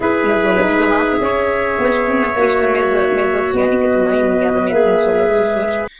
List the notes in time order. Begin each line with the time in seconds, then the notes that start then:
0.00 E4 G#4 B4 E5
0.60 D#4
1.20 C#4 C#5
1.78 B3
2.34 A#3 F#4
3.52 B3 B4 D#5
4.68 A#3 G#4 E5
5.28 G#3